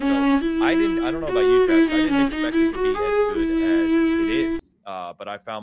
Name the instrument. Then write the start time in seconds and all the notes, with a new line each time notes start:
viola
0.00 C#4
0.41 E4
1.28 F#4
1.68 E4
1.88 D#4
2.08 C#4
2.31 D#4
2.52 E4
2.74 F#4
2.94 G#4
3.35 E4